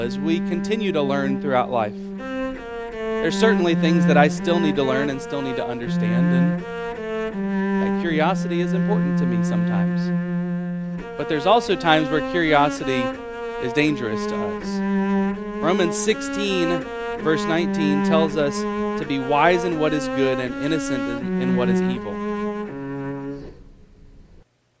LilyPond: \new Staff \with { instrumentName = "cello" } { \time 4/4 \tempo 4 = 82 g2. c'8 ais8 | a8 g8 f4 g8 a8 ais4 | f4 ais8 a8 g4 f4~ | f2. ais4 |
c'4 cis'8 c'8 ais4 gis4 | g4 gis4 cis'8 c'8 ais8 gis8 | g4 gis4 ais4 c'4 | cis'4 fis4 gis4 cis4 | }